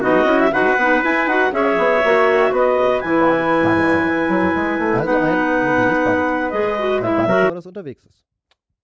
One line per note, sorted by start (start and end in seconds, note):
0.00 0.24 B3
0.00 0.25 D#4
0.00 0.50 F#4
0.00 0.40 D#5
0.24 0.49 C#4
0.24 0.50 E4
0.40 0.52 E5
0.52 0.77 D#4
0.52 0.77 F#4
0.52 1.52 B4
0.52 1.02 F#5
0.77 1.02 B3
0.77 1.03 D#4
1.03 1.28 E4
1.03 1.26 E4
1.03 1.27 G#5
1.26 1.51 D#4
1.26 1.51 F#4
1.26 1.52 F#5
1.51 1.76 C#4
1.51 2.01 G#4
1.51 2.51 C#5
1.51 2.53 E5
1.77 2.02 B3
2.03 2.51 A#3
2.03 3.04 F#4
2.51 3.01 B3
2.51 7.26 B4
2.51 3.00 D#5
3.00 4.28 E3
3.00 5.03 E4
3.00 5.00 G#5
4.28 4.53 F#3
4.55 4.78 G#3
4.78 5.03 A3
5.03 6.52 B3
5.03 6.52 D#4
5.03 6.50 F#5
6.50 7.26 G#3
6.50 6.77 G#4
6.50 7.00 D#5
6.79 7.02 F#4
7.01 7.27 E4
7.01 7.50 E5
7.26 7.50 F#3
7.26 7.50 F#4
7.26 7.50 A#4